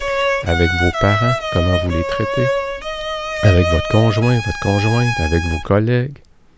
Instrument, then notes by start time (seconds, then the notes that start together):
violin
0.00 C#5
0.46 F#5
0.93 E5
1.39 D#5
1.89 C#5
2.81 D#5
4.22 G#5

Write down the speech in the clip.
avec vos parents, comment vous les traitez, avec votre conjoint, votre conjointe, avec vos collègues,